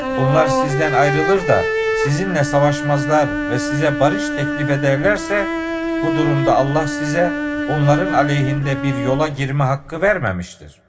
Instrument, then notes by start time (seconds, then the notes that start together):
cello
0.00 C4
0.68 G4
1.39 A4
2.08 D4
5.15 E4
6.54 D4
8.62 C#4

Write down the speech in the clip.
Onlar sizden ayrılır da sizinle savaşmazlar ve size barış teklif ederlerse bu durumda Allah size onların aleyhinde bir yola girme hakkı vermemiştir.